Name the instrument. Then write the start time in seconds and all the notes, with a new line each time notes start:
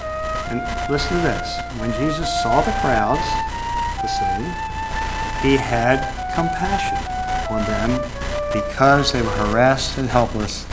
flute
0.00 D#5
0.42 F5
1.76 D#5
2.20 F5
2.63 G5
3.06 A5
3.51 A#5
3.96 G5
4.38 A5
5.69 G5
6.14 F#5
6.58 G5
7.03 F#5
7.44 E5
7.86 D5
8.12 C#5
8.30 D5
8.75 C#5
9.22 B4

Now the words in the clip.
And listen to this. When Jesus saw the crowds, the city, he had compassion on them because they were harassed and helpless